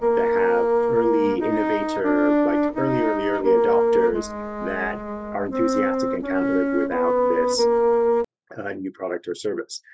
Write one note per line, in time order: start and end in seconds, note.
0.00 1.38 A#3
1.39 2.03 D#4
2.03 2.71 D4
2.74 3.43 D#4
3.43 4.12 A#3
4.12 5.50 G#3
5.50 6.18 C4
6.22 6.89 C#4
6.89 7.56 B3
7.56 8.24 A#3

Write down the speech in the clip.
that have early innovator, like early, early, early adopters that are enthusiastic and can't live without this uh, new product or service.